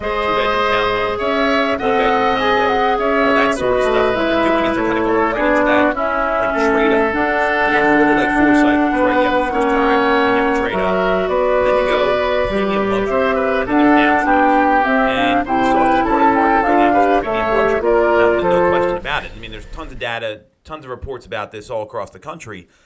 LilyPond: <<
  \new Staff \with { instrumentName = "flute" } { \time 4/4 \tempo 4 = 101 dis''2 e''4 fis''4 | gis''8 fis''8 e''4 dis''4 e''4 | cis''4 d''4 e''2 | fis''1~ |
fis''2 e''4 d''4~ | d''2 e''4 fis''4 | g''4 e''8 f''8 g''4 a''8 g''8 | f''4 e''4 d''4 c''4 | }
  \new Staff \with { instrumentName = "oboe" } { \time 4/4 c''2 cis''4 dis''4~ | dis''4 cis''4 b'2~ | b'8 a'8 gis'8 fis'8 e'4 a'4~ | a'2. b'4 |
cis''2 ais'4 b'4~ | b'2 c''8 b'8 a'4 | g'2 c''8 b'8 a'4~ | a'8 b'8 cis''4 ais'4 a'4 | }
  \new Staff \with { instrumentName = "clarinet" } { \time 4/4 gis'2. a'4 | gis'2 fis'4 e'4~ | e'4 d'4 cis'2 | d'1 |
cis'2 fis'2~ | fis'4 g'2 d'4~ | d'4 c'8 d'8 e'2 | f'8 g'8 a'8 g'8 f'2 | }
  \new Staff \with { instrumentName = "bassoon" } { \time 4/4 gis2 cis'4 c'4~ | c'4 cis'4 b8 a8 gis4 | a4 b4 cis'4 a4 | d'4 d4 d'4 b4 |
ais2 fis4 b4~ | b4 g4 c'4 d'4 | b4 c'4 c4 cis'4 | d'4 a4 ais4 f4 | }
>>